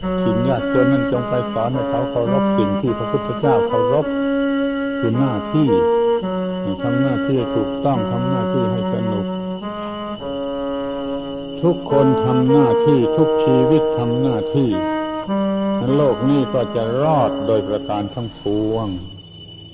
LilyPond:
\new Staff \with { instrumentName = "bassoon" } { \time 4/4 \tempo 4 = 106 fis4 cis'4 gis4 cis4 | g4 gis4 ais8 b8 cis'4~ | cis'4 gis4 ais4 fis4 | cis'4 cis4 fis2~ |
fis4 gis4 cis2~ | cis4 a4 ais4 dis4~ | dis2 dis'4 g4 | gis2 cis2 | }